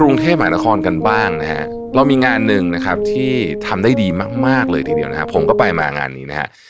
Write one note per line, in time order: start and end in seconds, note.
0.00 0.97 D#4
0.99 1.92 A#3
1.92 2.89 C4
2.91 3.88 G#3
3.89 4.35 C#4
4.35 4.83 C4
4.87 5.32 A#3
5.32 5.81 G#3